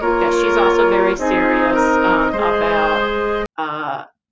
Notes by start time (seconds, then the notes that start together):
0.00 A#3 F4 A#4 C#5
1.17 C4 D#4 G#4 D#5
1.73 A#4
2.32 G#3 G#4 C5